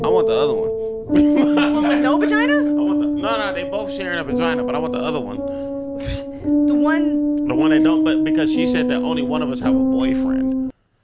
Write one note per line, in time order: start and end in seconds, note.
0.00 1.07 A3
1.09 3.19 D4
3.19 4.27 C#4
4.29 5.34 B3
5.34 6.41 C#4
6.43 7.50 D4
7.50 8.54 D#4
8.54 9.61 B3
9.63 10.70 C4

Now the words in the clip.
I want the other one. What, with no vagina? I want the no, no. They both sharing a vagina, but I want the other one. The one. The one that don't, but because she said that only one of us have a boyfriend.